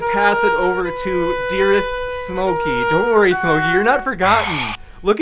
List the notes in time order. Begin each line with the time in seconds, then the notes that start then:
0.00 A#4
0.84 B4
2.45 A#4
3.29 F#4